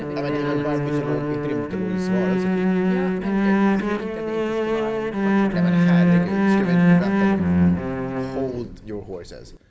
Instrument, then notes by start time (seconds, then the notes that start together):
cello
0.00 D3
1.69 F#3
3.22 G3
3.80 G#3
3.99 A3
5.12 G3
5.53 F3
6.27 G3
6.64 F3
7.01 G3
7.38 F2
7.76 C3